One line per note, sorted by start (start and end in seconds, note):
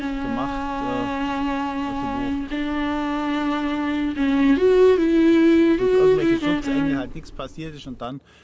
0.00 2.47 C#4
2.50 4.15 D4
4.16 4.57 C#4
4.57 4.97 F#4
4.97 5.78 E4
5.78 6.19 F#4
6.20 6.41 E4
6.41 6.61 D4
6.63 7.04 C#4